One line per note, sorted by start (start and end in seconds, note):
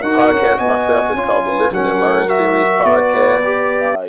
0.00 0.30 D#4
0.00 1.16 F#4
0.00 0.56 A#4
0.00 0.58 F#5
0.31 0.59 C#4
0.56 1.13 B3
0.56 1.13 D#5
0.56 1.72 G#5
1.13 1.70 C#4
1.13 1.73 F4
1.13 1.43 C#5
1.46 1.73 B4
1.71 2.84 F#3
1.71 2.28 C#4
1.71 2.85 A#4
1.71 2.29 F#5
2.28 3.41 F#4
2.28 2.85 E5
2.84 3.95 B3
2.84 3.95 B4
2.84 3.95 D5
3.43 3.95 G4